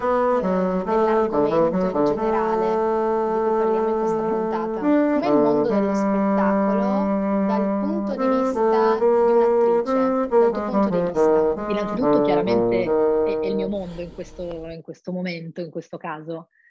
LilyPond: \new Staff \with { instrumentName = "bassoon" } { \time 4/4 \tempo 4 = 140 b4 fis4 a4 d8 e8 | fis8 d8 a2.~ | a2.~ a16 d'8.~ | d'16 d4 g2~ g8.~ |
g2. c'4 | a4 ais2 c'4 | ais8 gis8 g8 f8 dis4 gis4 | d4 ais,4 dis2 | }